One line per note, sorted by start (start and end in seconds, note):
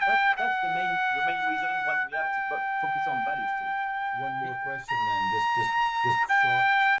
0.00 0.35 G5
0.36 2.11 F#5
2.11 4.87 G5
4.87 6.27 A#5
6.28 6.98 G5